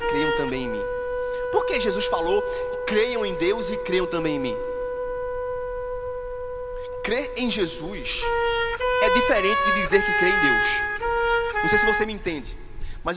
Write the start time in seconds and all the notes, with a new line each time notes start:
0.00 A#4
0.52 B4
8.21 A#4
8.79 B4
9.34 C#5
9.90 G#4
11.00 A#4
11.53 G#4